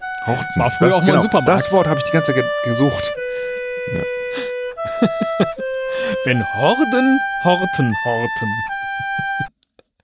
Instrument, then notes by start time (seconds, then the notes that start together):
clarinet
0.00 F#5
1.58 D5
3.15 B4
4.76 E5
5.56 C5
6.33 G5
7.90 A5
8.68 G5